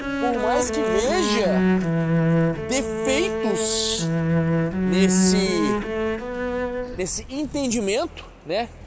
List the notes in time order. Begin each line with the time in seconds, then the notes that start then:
0.00 C#4
0.34 B3
0.67 A3
1.07 G#3
1.44 F#3
1.81 E3
2.56 A3
3.98 E3
4.71 F#3
5.45 G#3
5.83 A3
6.19 B3